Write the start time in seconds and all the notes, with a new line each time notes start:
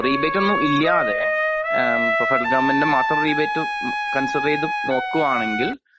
0.00 C#5
0.83 D#5
1.63 E5
2.44 A5
3.26 G#5
4.90 F#5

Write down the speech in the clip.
റീബേറ്റ് ഒന്നും ഇല്ലാതെ ഇപ്പൊ ഫെഡറൽ ഗവൺമെന്റിന്റെ മാത്രം റീബേറ്റ് കൺസിഡർ ചെയ്ത് നോക്കുവാണെങ്കിൽ